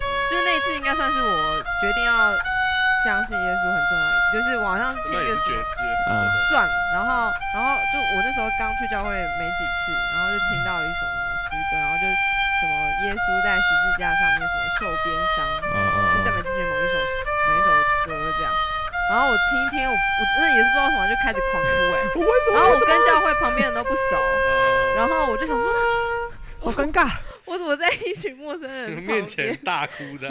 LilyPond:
\new Staff \with { instrumentName = "oboe" } { \time 4/4 \tempo 4 = 73 cis''4 dis''4 f''4 fis''4 | f''2 dis''4 f''4~ | f''4 g''2 f''4~ | f''2 g''2 |
f''4 g''8 f''8 dis''4 d''4 | c''4 d''4 dis''4 f''4 | g''2 c''4 d''4~ | d''4 c''2 ais'4 | }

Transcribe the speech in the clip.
就是那一次应该算是我决定要。相信耶稣很重要一次，就是我好像听一个什么算，然后然后就我那时候刚去教会没几次，然后就听到一首诗歌，然后就什么耶稣在十字架上面什么受鞭伤，就赞美之泉某一首每一首歌这样，然后我听一听，我我真的也是不知道什么就开始狂哭哎，然后我跟教会旁边人都不熟，然后我就想说。好尴尬！我怎么在一群陌生人 面前大哭的？